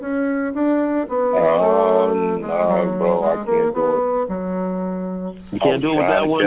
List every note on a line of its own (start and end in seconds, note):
0.00 0.53 C#4
0.54 1.07 D4
1.08 1.59 B3
1.59 2.39 A3
2.41 2.68 G#3
2.68 3.19 F#3
3.19 3.45 G#3
3.45 3.71 A#3
3.73 4.26 B3
4.28 5.34 F#3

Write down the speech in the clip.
Uh, nah, bro, I can't do it. You can't I'm do it with that one.